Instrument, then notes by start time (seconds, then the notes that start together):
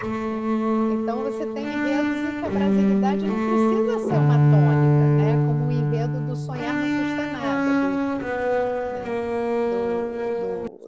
double bass
0.01 A3
1.64 D4
2.48 G3
3.29 A3
4.11 D3
6.58 D4
7.38 C#4
8.21 B3
9.03 A#3